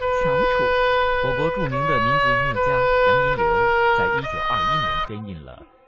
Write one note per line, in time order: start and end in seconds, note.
0.00 1.69 B4
1.70 2.54 C#5
2.54 3.37 B4
3.37 4.21 A#4
4.22 5.07 D#5